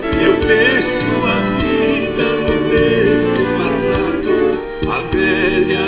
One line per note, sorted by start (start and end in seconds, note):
0.00 0.39 C#4
0.00 0.42 E4
0.00 0.81 A4
0.00 0.40 E5
0.39 0.59 D4
0.39 1.61 D4
0.39 1.20 F#5
0.61 0.81 C#4
0.82 1.02 B3
0.82 1.61 B4
1.02 1.22 A3
1.20 1.62 G3
1.20 1.80 E5
1.61 2.03 A3
1.61 2.02 C#4
1.61 2.01 A4
1.80 3.01 D5
2.01 3.04 D3
2.01 3.02 A3
2.01 3.41 F#4
3.02 3.62 D4
3.02 3.23 D4
3.02 3.41 A4
3.23 3.42 C4
3.41 3.62 B3
3.41 4.22 G4
3.41 4.22 B4
3.62 3.81 A3
3.62 3.82 C#4
3.81 4.01 B3
3.81 4.04 D4
4.04 4.23 C#4
4.04 4.24 E4
4.23 4.63 D4
4.23 4.64 F#4
4.23 4.66 F#4
4.23 4.65 A4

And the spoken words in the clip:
Eu penso a vida no tempo passado, a velha